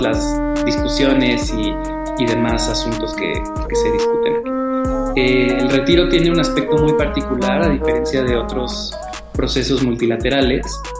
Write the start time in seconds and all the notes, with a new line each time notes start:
0.00 D4
1.46 D#4
3.70 A#3
4.42 C4
5.15 C#4
6.28 C4
6.66 A#3
7.02 G#3
7.38 G3
7.78 D#3
8.12 G#3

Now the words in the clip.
las discusiones y, y demás asuntos que, que, se discuten aquí. Eh, el retiro tiene un aspecto muy particular a diferencia de otros procesos multilaterales